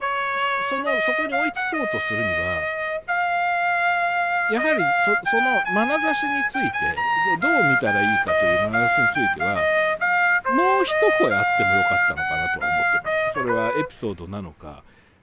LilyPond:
\new Staff \with { instrumentName = "trumpet" } { \time 4/4 \tempo 4 = 138 cis''2 dis''4 f''8 fis''8 | dis''2. f''4~ | f''2~ f''8 dis''8 f''4 | g''4 gis''2 g''8 gis''8 |
ais''4 f''4 g''4 dis''4 | f''4 g''8 f''8 dis''4 f''4 | c''4 dis''4 f''2 | fis''4 f''4 dis''8. cis''16 b'4 | }